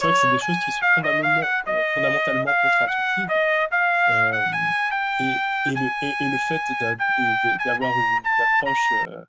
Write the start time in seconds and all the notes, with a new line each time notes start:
0.00 C#5
0.40 G#5
0.81 F5
1.03 D#5
1.22 F5
1.42 F#5
1.66 D#5
2.46 F5
2.87 F#5
3.28 D#5
3.71 F5
4.32 F#5
4.52 G#5
4.91 G5
5.74 G#5
6.98 G5
7.58 G#5
7.80 A#5
8.23 A5
8.65 A#5